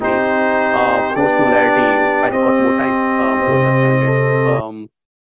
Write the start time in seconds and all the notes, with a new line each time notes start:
0.00 C4 D#4 G4 C5
1.15 B3 D4 D5
2.30 C4 D#5
3.46 C3
4.04 A4